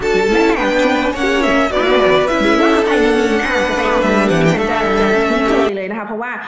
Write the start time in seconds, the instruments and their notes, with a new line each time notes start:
0.00 cello D4, viola F#4, violin A4 A5
0.28 cello C#4, viola E4
0.55 cello B3, viola D4, violin B4 G5
1.12 cello A#3, viola C#4, violin C#5 F#5
1.42 violin E5
1.69 cello B3, viola F#4, violin B4 D5
2.27 cello C#4, viola E4, violin E5
2.57 violin A4
2.85 cello D4, viola D4, violin F#5
3.13 cello C#4
3.42 cello B3, violin B4
3.75 cello A3
4.01 cello G3, violin E5
4.26 cello E3, violin G4 F#5
4.44 violin G5
4.56 cello A3, violin A4 E5
4.86 cello G3
5.13 cello A3, viola C#4
5.45 violin G4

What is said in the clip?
หรือแม้แต่ True Coffee อ่าหรือว่ากาแฟอินทนิลอ่ากาแฟอินทนิลเนี่ยดิฉันจะจะคุ้นเคยเลยนะคะ เพราะว่า